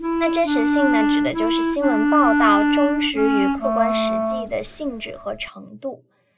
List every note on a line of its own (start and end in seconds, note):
0.00 0.43 E4
0.43 1.31 D4
1.31 1.76 E4
1.78 3.12 D4
3.12 3.57 C#4
3.58 4.48 A3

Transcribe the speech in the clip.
那真实性呢，指的就是新闻报道忠实于客观实际的性质和程度。